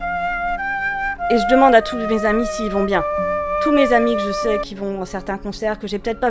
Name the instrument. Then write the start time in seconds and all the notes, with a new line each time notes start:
flute
0.00 F5
0.57 G5
1.17 F5
1.77 D#5
2.89 D5